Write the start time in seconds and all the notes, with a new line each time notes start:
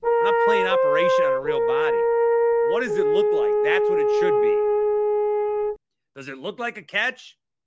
0.02 A#4
0.69 C5
1.44 A#4
2.86 G#4